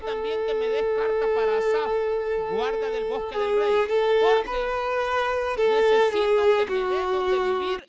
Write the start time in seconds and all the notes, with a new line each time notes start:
0.00 A4
3.33 G#4
3.88 A4
4.46 B4
5.57 A4
6.12 G#4
6.68 F#4